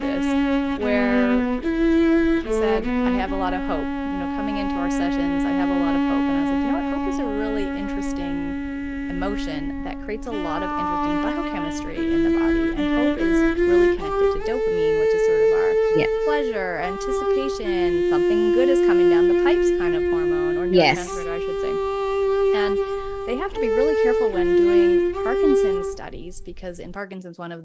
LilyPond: \new Staff \with { instrumentName = "viola" } { \time 4/4 \tempo 4 = 74 cis'4 b4 e'4 a8 b8 | cis'1~ | cis'1~ | cis'8. d'2 e'4 d'16~ |
d'16 e'8 f'8 g'8 a'2~ a'16~ | a'8. g'4 f'2~ f'16~ | f'2 g'2~ | g'4 a'4 f'4 g'4 | }